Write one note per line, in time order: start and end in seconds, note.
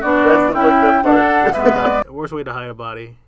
0.00 0.54 B3
0.00 0.53 D4
0.00 0.50 F#4
0.00 0.53 D5
0.53 1.03 C#4
0.53 1.03 E4
0.53 1.04 E4
0.53 1.03 G5
1.03 1.53 D4
1.03 1.54 D4
1.03 1.53 A4
1.03 1.52 F#5
1.52 2.02 G#3
1.52 2.02 B3
1.52 2.02 B4
1.52 1.77 E5
1.81 2.02 D5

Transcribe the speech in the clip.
That's the fucked up part. Worst way to worst way to hide a body.